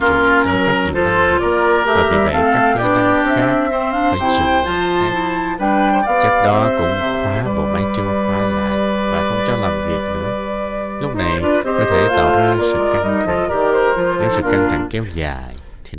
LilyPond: <<
  \new Staff \with { instrumentName = "flute" } { \time 4/4 \tempo 4 = 129 ais'2 c''4 d''4 | e''4 f''4 d''4 e''4~ | e''8 f''8 g''4 a''2 | g''4 f''4 e''2 |
d''1~ | d''1 | c''8 d''8 dis''4 f''4 d''4 | dis''4 d''8 c''4. ais'4 | }
  \new Staff \with { instrumentName = "oboe" } { \time 4/4 f'4 ais'4 a'4 ais'4~ | ais'4 a'4 g'2 | c''1 | b'8. c''16 d''4 c''2 |
b'1~ | b'1 | c''8 b'8 c''2 ais'4~ | ais'8 a'8 ais'4. a'8 f'4 | }
  \new Staff \with { instrumentName = "clarinet" } { \time 4/4 cis'2 f'2 | g'4 c'4 d'2 | c'8 d'8 e'4 f'4 e'4 | d'4 g'2.~ |
g'1~ | g'1~ | g'8 f'8 g'4 f'2 | dis'8 f'8 g'4 f'8. dis'16 d'4 | }
  \new Staff \with { instrumentName = "bassoon" } { \time 4/4 ais4 fis4 f4 ais4 | a8 g8 a4 b4 c'4~ | c'4 c4 f2 | g4 b4 c'4 c4 |
g1~ | g1 | dis'8 d'8 c'8 ais8 a4 ais8 gis8 | g8 f8 dis4 f4 ais,4 | }
>>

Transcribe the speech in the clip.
dùng tới rất nhiều năng lượng và vì vậy các cơ năng khác phải dừng lại hết. Chất đó cũng khóa bộ máy tiêu hóa lại và không cho làm việc nữa. Lúc này, cơ thể tạo ra sự căng thẳng. Nếu sự căng thẳng kéo dài, thì